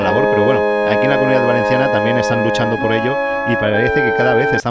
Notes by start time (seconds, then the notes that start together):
0.00 G#3 D#4 C5 G#5
2.77 C#4 E4 C#5
3.71 A4 G5